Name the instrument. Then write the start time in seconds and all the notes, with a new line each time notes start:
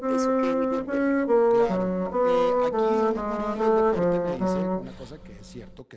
bassoon
0.00 C4
0.87 C#4
1.27 A#3
1.68 F#3
2.10 B3
2.71 A3
3.15 G#3
3.57 A3
3.94 F3
4.39 F#3